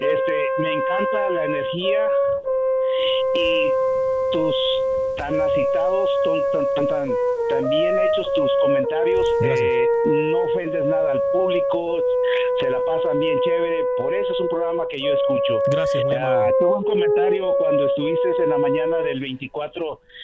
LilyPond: \new Staff \with { instrumentName = "horn" } { \time 4/4 \tempo 4 = 100 c''2. cis''4 | c''1~ | c''8. cis''2. b'16~ | b'16 ais'8 dis''4 cis''4 ais'4~ ais'16~ |
ais'4.~ ais'16 cis''2 b'16~ | b'1~ | b'4 cis''2 c''4 | gis'4 cis''4 b'2 | }